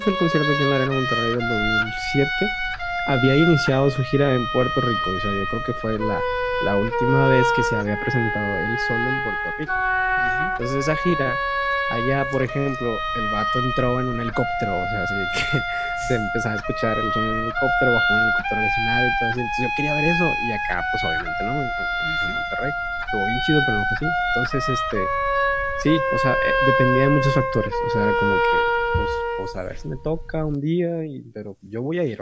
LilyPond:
\new Staff \with { instrumentName = "oboe" } { \time 4/4 \tempo 4 = 65 cis''4 dis''8 f''8 fis''4 f''4 | dis''2~ dis''8 b'4 ais'8~ | ais'8 gis'2 fis'4 cis''8~ | cis''4. dis''2 f''8~ |
f''2 dis''4 f''4 | g''4 gis''4. fis''8 f''4~ | f''4 fis''4 f''8 dis''8 cis''4 | c''2 ais'2 | }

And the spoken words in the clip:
fui al concierto aquí en la Arena Monterrey del 2007, había iniciado su gira en Puerto Rico. O sea, yo creo que fue la, la última vez que se había presentado él solo en Puerto Rico. Entonces esa gira, allá, por ejemplo, el vato entró en un helicóptero, o sea, así que se empezaba a escuchar el sonido del helicóptero, bajó un helicóptero al escenario y todo así. Entonces yo quería ver eso y acá, pues obviamente, ¿no? En, Monterrey. Estuvo bien chido, pero no fue así. Entonces, este, sí, o sea, eh, dependía de muchos factores. O sea, era como que pues, pues a ver si me toca un día, y, pero yo voy a ir,